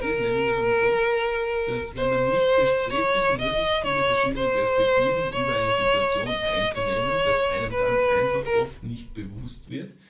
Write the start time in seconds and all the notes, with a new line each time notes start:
0.00 A#4
1.96 C5
2.90 C#5
3.38 D#5
3.83 C#5
4.36 C5
5.32 C#5
6.26 D#5
6.74 C#5
7.70 B4
8.45 A#4